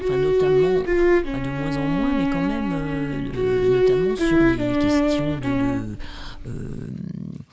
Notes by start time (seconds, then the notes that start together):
0.00 F#4
0.86 F4
1.24 C#4
3.34 F#4
4.18 E4
4.57 D4
5.42 C#4